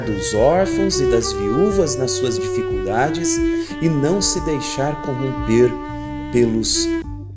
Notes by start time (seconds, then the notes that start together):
0.01 A#4
0.63 E4
0.90 F#4
1.22 G4
1.84 F#4
3.04 E4
3.68 D4
6.74 E4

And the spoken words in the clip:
dos órfãos e das viúvas nas suas dificuldades e não se deixar corromper pelos